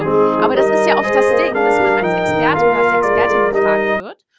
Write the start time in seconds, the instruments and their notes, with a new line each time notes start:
0.00 tuba G#3, trombone C4, horn D#4, trumpet G#4
0.53 tuba G3, trombone D#4, horn A#4, trumpet D#5
1.02 tuba G#3, trombone G#4, horn C5
1.30 tuba A#3
1.51 tuba G#3, trombone D4, horn A#4, trumpet F5
1.78 tuba G3
2.01 tuba F3, trombone D#4, trumpet G5
2.27 tuba D#3
2.51 tuba A#3, trombone F4, trumpet F5
3.02 tuba G#3, trumpet D5
3.16 tuba A#3
3.27 tuba G#3
3.50 tuba G3, trombone D#4, trumpet D#5